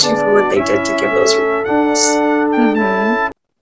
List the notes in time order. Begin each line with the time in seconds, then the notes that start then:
0.00 B3 D4 G#4 D5
0.28 F#4
0.55 C#4 E4 E5
1.09 A3 A4
1.64 D4 F#5
2.51 G5
2.75 C#4 E4 A5